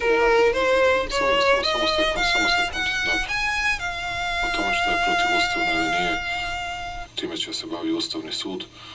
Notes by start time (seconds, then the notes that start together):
0.00 A#4
0.52 C5
1.10 C#5
1.63 D#5
2.15 F5
2.72 F#5
3.28 G#5
3.79 F5